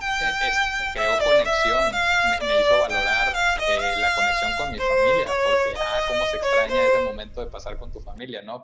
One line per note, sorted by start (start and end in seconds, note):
0.00 0.95 G5
0.97 1.19 E5
1.19 1.43 D5
1.45 1.92 E5
1.92 2.40 F5
2.40 2.87 D5
2.89 3.34 G5
3.34 3.57 F5
3.58 3.79 D#5
3.79 4.74 F5
4.78 5.25 C5
5.26 5.74 C#5
5.75 6.42 D#5
6.42 6.66 C#5
6.68 7.16 C5